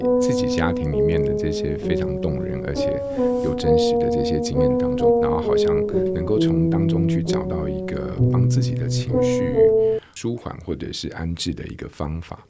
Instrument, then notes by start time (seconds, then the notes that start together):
tuba
0.00 B3
0.90 G#3
1.83 F#3
2.75 C#4
3.16 B3
3.62 A#3
4.55 B3
4.99 A#3
5.43 G#3
5.92 F#3
6.34 E3
7.26 F#3
8.18 B2
9.12 B3
9.54 A3